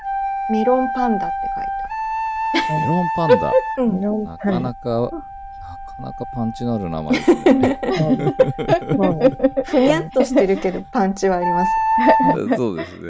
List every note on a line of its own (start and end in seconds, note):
0.00 1.89 G5
1.89 3.77 A5
3.77 11.39 G5
11.40 12.35 A5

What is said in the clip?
メロンパンダって書いてあメロンパンダ。る。うん。なか。なか、なかなかパンチのある名前ですね。ふにゃっとしてるけどパンチはあります。そうですね。